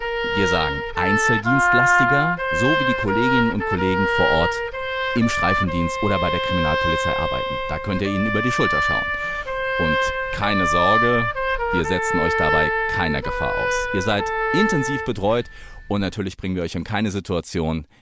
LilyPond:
\new Staff \with { instrumentName = "oboe" } { \time 4/4 \tempo 4 = 127 ais'2 a'4 f'4~ | f'4 c''4. ais'4 a'8 | ais'2 c''4 d''4 | c''1~ |
c''4 d''2. | c''2 d''2 | c''8 ais'8 a'2. | b'2 a'2 | }